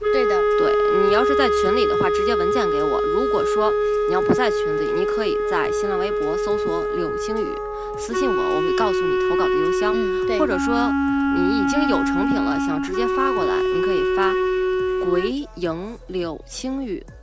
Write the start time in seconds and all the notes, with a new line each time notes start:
0.01 G#4
8.11 F#4
10.49 C#4
12.90 F#4